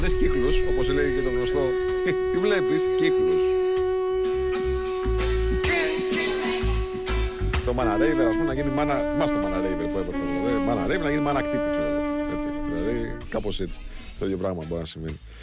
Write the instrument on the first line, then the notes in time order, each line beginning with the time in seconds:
viola
0.00 F#4
7.80 E4
8.54 D4
10.12 C#4
10.89 D4